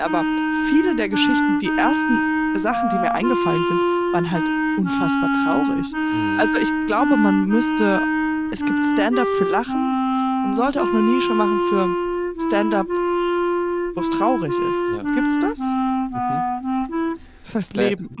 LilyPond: \new Staff \with { instrumentName = "clarinet" } { \time 4/4 \tempo 4 = 112 dis'2 d'4 dis'4~ | dis'4 ais4 f'2 | dis'4 cis'2 dis'4~ | dis'4 d'4 dis'2 |
d'4 g'4 c'2 | f'2. e'4 | f'2 e'4 f'4 | d'4 c'4 b4 c'8 e'8 | }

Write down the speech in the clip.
aber viele der Geschichten, die ersten Sachen, die mir eingefallen sind, waren halt unfassbar traurig. Mhm. Also ich glaube, man müsste, es gibt Stand-up für Lachen. Man sollte auch eine Nische machen für Stand-up, wo es traurig ist. Ja. Gibt's das? Mhm. Das heißt Stand, Leben.